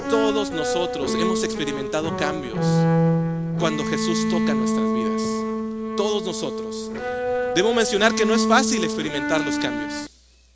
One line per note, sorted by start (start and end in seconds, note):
0.00 0.51 C#4
0.51 1.03 B3
1.05 1.54 A3
1.54 2.06 G#3
2.06 2.56 F#3
2.56 3.59 E3
3.60 6.96 A3
6.97 8.00 B3
8.00 9.03 A3
9.06 10.07 D4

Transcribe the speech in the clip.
todos nosotros hemos experimentado cambios cuando Jesús toca nuestras vidas. Todos nosotros. Debo mencionar que no es fácil experimentar los cambios.